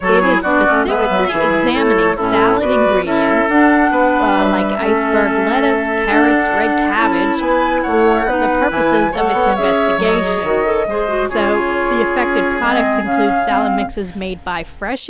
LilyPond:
<<
  \new Staff \with { instrumentName = "flute" } { \time 4/4 \tempo 4 = 138 cis''4 d''4 e''2 | cis''4 a'4 d''4 e''4 | fis''2 e''2~ | e''2 fis''2 |
a''4 gis''4 fis''2 | gis''4 fis''4 e''4 dis''4~ | dis''2 cis''2~ | cis''4 dis''4 f''2 | }
  \new Staff \with { instrumentName = "oboe" } { \time 4/4 a'8 gis'8 fis'4 b'4 gis'4 | a'4 e'4 b'4 a'4~ | a'4 b'2 a'4~ | a'1~ |
a'4 b'4 cis''4 b'4~ | b'4 cis''2.~ | cis''4 c''4 gis'2~ | gis'1 | }
  \new Staff \with { instrumentName = "clarinet" } { \time 4/4 fis'8 e'8 d'8 cis'8 b4 e'4~ | e'4 cis'4 fis'4 e'4 | d'2. cis'4~ | cis'2 d'2 |
e'2. dis'4 | e'4 a'4 gis'4 a'8 gis'8 | fis'8 a'8 gis'8 fis'8 f'2~ | f'4 c'4 cis'4 c'4 | }
  \new Staff \with { instrumentName = "bassoon" } { \time 4/4 fis4 b8 a8 gis8 fis8 e4 | a4 a,4 b4 cis'4 | d'4 b4 g4 a4~ | a2 d'2 |
cis'4 b4 a4 b4 | e4 a8 b8 cis'4 fis4 | dis4 gis4 cis2 | cis'4 gis4 cis2 | }
>>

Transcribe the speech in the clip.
it is specifically examining salad ingredients uh, like iceberg lettuce, carrots, red cabbage for the purposes of its investigation. So the affected products include salad mixes made by Fresh